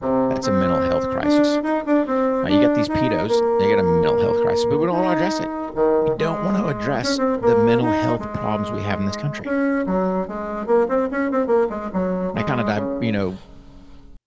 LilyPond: \new Staff \with { instrumentName = "bassoon" } { \time 4/4 \tempo 4 = 146 c4 c'2 d'4 | dis'8 d'8 c'4 d'4 dis'4 | ais1 | dis'2 dis4 gis4~ |
gis4 cis'8 c'8 ais4 dis'4 | gis2. cis'4 | fis4 gis4 ais8 c'8 cis'8 c'8 | ais8 gis8 fis4 gis4 cis4 | }